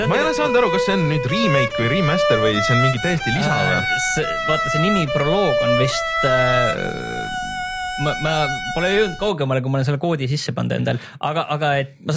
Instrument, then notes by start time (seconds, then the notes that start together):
violin
0.01 B4
1.28 C#5
1.70 D5
2.53 E5
2.96 F#5
3.19 G5
3.39 F#5
4.21 E5
5.06 D5
5.91 E5
6.77 F#5